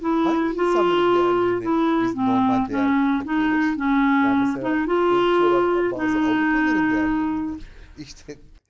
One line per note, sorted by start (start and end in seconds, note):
0.00 0.54 E4
0.55 1.61 F4
1.61 2.13 E4
2.13 2.67 C4
2.69 3.23 C#4
3.24 3.76 D#4
3.76 4.57 C#4
4.61 4.86 D#4
4.86 5.94 F4
5.95 7.57 D#4